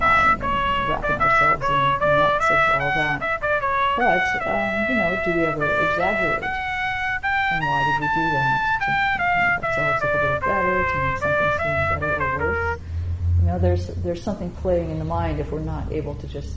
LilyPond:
\new Staff \with { instrumentName = "trumpet" } { \time 4/4 \tempo 4 = 150 e''4 cis''4. d''8 e''4 | cis''4 d''4 e''4 fis''4 | e''8 d''8 cis''4 fis''4 e''4~ | e''2 d''4 e''4 |
fis''2 g''4 ais''4 | a''2 g''4 f''4 | e''4 d''4 c''2 | d''4 e''4 d''8 c''8 ais'4 | }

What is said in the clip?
lying and wrapping ourselves in nets of all that. But, um, you know, do we ever exaggerate? And why did we do that? To, you know, to make ourselves look a little better, to make something seem better or worse? You know, there's, there's something playing in the mind if we're not able to just